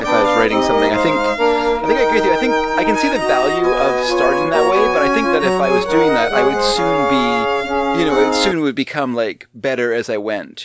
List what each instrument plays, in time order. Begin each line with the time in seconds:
0.00 bassoon B3, saxophone D4 D5, violin G5
0.24 violin F5
0.47 bassoon C4, saxophone D#4 G4, violin D#5
0.68 bassoon A#3
0.92 bassoon G#3, saxophone C5, violin F5
1.36 bassoon A#3, saxophone D4 A#4
1.78 bassoon D#3, saxophone D#4
1.85 violin G5
2.73 bassoon D#4
2.94 violin G#5
3.15 saxophone F#4 D#5, violin A#5
3.61 bassoon B3, violin G#5
4.04 saxophone F4 C#5
4.49 bassoon A#3, saxophone F#4, violin A#5
4.72 bassoon B3, violin G#5
4.95 bassoon C#4
5.19 saxophone F4
5.39 bassoon F#3, saxophone F#4, violin A#5
5.63 saxophone G#4, violin G#5
5.84 bassoon D#3, saxophone A#4, violin F#5
6.07 saxophone D#5
6.29 bassoon G#3, saxophone G#4 C#5
6.54 saxophone C5
6.73 bassoon C#3, saxophone C#5, violin F5
7.62 bassoon C#4, saxophone C#4 G#4
8.08 bassoon C4, saxophone D#4, violin F#5
8.30 violin F5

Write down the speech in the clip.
if I was writing something, I think I think I agree with you. I think I can see the value of starting that way, but I think that if I was doing that, I would soon be, you know, it soon would become like better as I went.